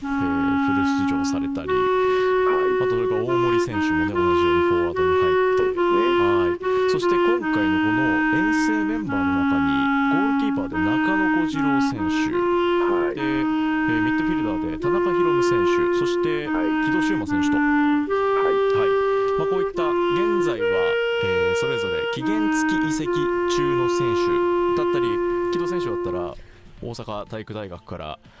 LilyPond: \new Staff \with { instrumentName = "clarinet" } { \time 4/4 \tempo 4 = 73 cis'2 fis'2 | f'8 dis'8 f'4 fis'4 f'4 | fis'8 f'8 dis'2 cis'4~ | cis'4 dis'4 cis'8 dis'8 f'4 |
dis'2 f'2 | dis'4 d'4 g'2 | f'4 ais'2 dis'4 | f'1 | }